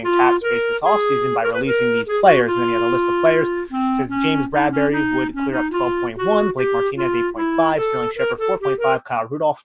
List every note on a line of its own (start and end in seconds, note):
0.03 0.41 F4
0.41 0.81 A#4
0.83 1.42 G#4
1.42 1.52 A#4
1.53 1.63 B4
1.65 2.06 A#4
2.06 2.23 G#4
2.23 2.44 F#4
2.45 3.67 F4
3.69 4.07 C4
4.07 4.47 C#4
4.51 4.69 D#4
4.69 4.90 C#4
4.90 5.31 D#4
5.32 5.50 C#4
5.50 5.70 D#4
5.70 6.11 F4
6.15 6.55 F#4
6.55 6.94 G4
6.94 7.34 F4
7.34 7.74 E4
7.75 8.15 A4
8.15 8.36 A#4
8.38 8.58 A4
8.60 8.78 G4
8.78 8.98 A#4